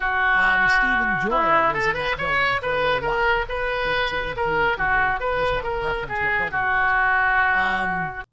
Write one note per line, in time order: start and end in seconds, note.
0.00 1.29 F#4
1.29 1.73 E4
1.73 1.93 A4
1.93 2.15 B4
2.17 2.61 C#5
2.61 3.01 B4
3.01 3.45 A#4
3.48 4.35 B4
4.36 4.77 A#4
4.77 5.20 F#4
5.20 5.63 B4
5.63 6.06 A#4
6.08 6.51 G#4
6.51 8.24 F#4